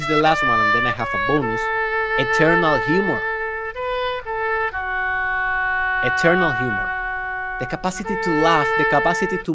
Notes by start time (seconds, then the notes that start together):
0.00 E5
0.24 D5
0.98 C#5
1.40 A4
3.74 B4
4.25 A4
4.72 F#4
8.04 A4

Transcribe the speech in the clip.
is the last one and then i have a bonus eternal humor eternal humor, the capacity to laugh, the capacity to